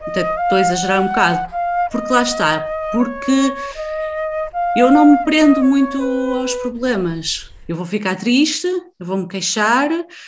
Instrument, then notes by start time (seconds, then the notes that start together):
flute
0.00 D#5
0.36 F5
0.71 F#5
1.51 F5
1.90 D#5
2.98 C#5
3.74 D#5
4.52 F5
5.25 D#5
5.61 C#5
5.99 B4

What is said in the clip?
Até estou a exagerar um bocado, porque lá está, porque eu não me prendo muito aos problemas. Eu vou ficar triste, eu vou me queixar,